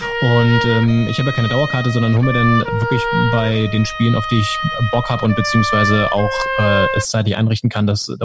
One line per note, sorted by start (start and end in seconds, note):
0.00 0.87 A#4
0.87 2.19 D#5
2.21 2.64 D5
2.64 3.53 A#4
3.53 5.28 D#5
5.28 6.16 D5
6.16 7.05 C5